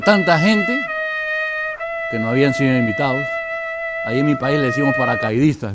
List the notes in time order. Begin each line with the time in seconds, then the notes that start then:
0.01 E5
0.87 D#5
1.79 E5
4.41 D#5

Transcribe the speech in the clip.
tanta gente que no habían sido invitados. Ahí en mi país le decimos paracaidistas,